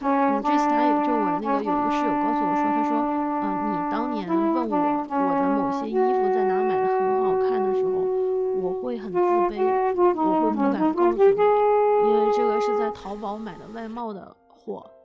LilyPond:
\new Staff \with { instrumentName = "saxophone" } { \time 4/4 \tempo 4 = 148 cis'4 d'2~ d'8 cis'8 | d'1~ | d'2~ d'8 e'4 d'8~ | d'8 cis'2 fis'4.~ |
fis'1~ | fis'2~ fis'8 f'4 fis'8~ | fis'8 f'8 dis'4 cis'8 dis'8 f'8 g'8 | gis'1 | }